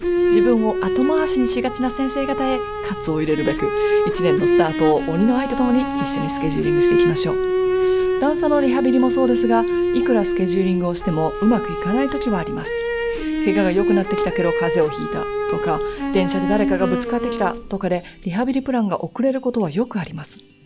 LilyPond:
\new Staff \with { instrumentName = "viola" } { \time 4/4 \tempo 4 = 109 f'4 fis'2 gis'4~ | gis'2 dis'8 gis'4 fis'8 | f'8 dis'8 cis'2. | f'4 fis'2 f'4~ |
f'1 | gis'2. ais'4 | dis'4 f'8 gis'8 ais'4 gis'4~ | gis'4 cis'4. b8 ais4 | }